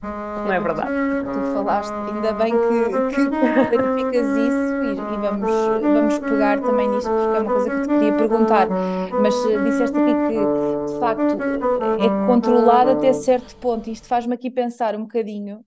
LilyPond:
\new Staff \with { instrumentName = "bassoon" } { \time 4/4 \tempo 4 = 145 gis2 cis'4 cis4 | gis2 ais4 c'8 cis'8 | dis'4 c'4 cis'2 | gis4 a4 d'4 cis'4 |
b4 a4 b8 cis'8 d'4 | a4 fis4 b4 cis'4 | d'4 d2 d'8 cis'8 | b8 a8 g4 a4 d4 | }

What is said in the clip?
Isto não é verdade. Tu falaste, ainda bem que, que, clarificas isso e, e, vamos, vamos pegar também nisto, porque é uma coisa que te queria perguntar. Mas uh, disseste aqui que, de facto, é controlado até certo ponto, e isto faz-me aqui pensar um bocadinho.